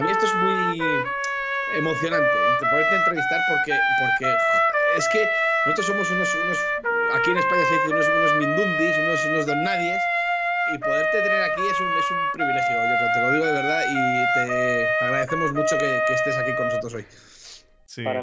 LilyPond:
\new Staff \with { instrumentName = "trumpet" } { \time 4/4 \tempo 4 = 114 a'4. b'8 cis''2 | d''4 e''4 fis''4 g''4 | e''4 d''8 e''4. d''4~ | d''4 ais'4 c''4 d''4 |
dis''2 f''2~ | f''8 dis''4. cis''4. f''8~ | f''4. fis''4 f''4 dis''8~ | dis''4 cis''8 dis''2~ dis''8 | }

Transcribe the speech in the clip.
mí esto es muy emocionante entre poderte entrevistar porque, porque es que nosotros somos unos, unos aquí en España se dice unos, unos mindundis, unos, unos don nadies y poderte tener aquí es un, es un privilegio, yo te lo digo de verdad y te agradecemos mucho que, estés aquí con nosotros hoy. Para